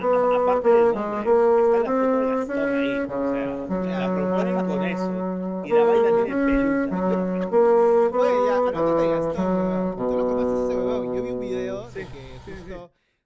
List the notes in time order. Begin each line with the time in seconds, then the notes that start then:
0.00 B3
0.63 A#3
0.94 G#3
1.24 A#3
1.85 C4
2.47 C#4
3.07 C#3
3.68 F#3
5.69 A#3
6.27 C#4
6.90 F#3
7.50 A#3
8.10 B3
8.73 E3
9.36 F#3
9.95 B2